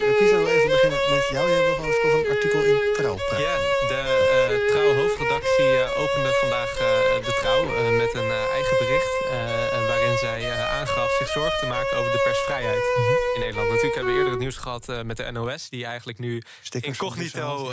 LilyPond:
\new Staff \with { instrumentName = "violin" } { \time 4/4 \tempo 4 = 133 gis'4 ais'8 c''8 cis''4 c''4 | ais'4 gis'2 cis''4~ | cis''4 c''4 gis'4. ais'8 | c''4 cis''2 c''4 |
cis''8 c''8 ais'4 c''2~ | c''4 cis''2 dis''4 | cis''4 dis''4 cis''2 | b'2 ais'4 fis'4 | }